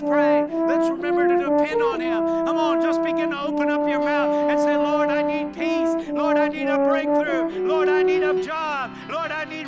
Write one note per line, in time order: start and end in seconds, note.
0.00 0.48 D4
0.48 0.97 E4
0.98 1.45 F4
1.45 1.69 D4
1.71 1.92 A#4
1.92 3.38 E4
3.41 5.56 D4
5.56 6.05 E4
6.06 6.54 D4
6.54 7.01 C#4
7.01 7.25 D4
7.27 7.51 E4
7.52 8.49 F#4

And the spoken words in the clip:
pray. Let's remember to depend on Him. Come on, just begin to open up your mouth and say, Lord, I need peace. Lord, I need a breakthrough. Lord, I need a job. Lord, I need